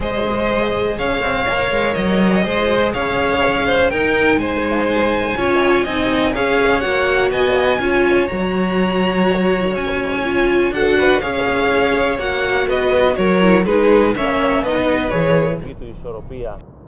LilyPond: <<
  \new Staff \with { instrumentName = "violin" } { \time 4/4 \tempo 4 = 123 dis''2 f''2 | dis''2 f''2 | g''4 gis''2.~ | gis''4 f''4 fis''4 gis''4~ |
gis''4 ais''2. | gis''2 fis''4 f''4~ | f''4 fis''4 dis''4 cis''4 | b'4 e''4 dis''4 cis''4 | }
  \new Staff \with { instrumentName = "violin" } { \time 4/4 c''2 cis''2~ | cis''4 c''4 cis''4. c''8 | ais'4 c''2 cis''4 | dis''4 cis''2 dis''4 |
cis''1~ | cis''2 a'8 b'8 cis''4~ | cis''2 b'4 ais'4 | gis'4 cis''4 b'2 | }
  \new Staff \with { instrumentName = "viola" } { \time 4/4 gis'2. ais'4~ | ais'4 gis'2. | dis'2. f'4 | dis'4 gis'4 fis'2 |
f'4 fis'2.~ | fis'4 f'4 fis'4 gis'4~ | gis'4 fis'2~ fis'8 e'8 | dis'4 cis'4 dis'4 gis'4 | }
  \new Staff \with { instrumentName = "cello" } { \time 4/4 gis2 cis'8 c'8 ais8 gis8 | fis4 gis4 cis'2 | dis'4 gis2 cis'4 | c'4 cis'4 ais4 b4 |
cis'4 fis2. | cis'2 d'4 cis'4~ | cis'4 ais4 b4 fis4 | gis4 ais4 b4 e4 | }
>>